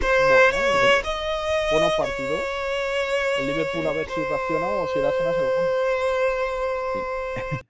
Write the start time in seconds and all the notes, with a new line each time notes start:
0.01 C5
0.51 C#5
1.04 D#5
2.03 C#5
4.08 C5